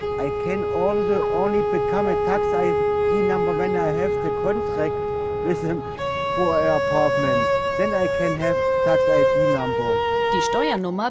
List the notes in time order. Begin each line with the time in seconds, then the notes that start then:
0.00 G#4
5.97 C#5
8.41 C5
9.58 A#4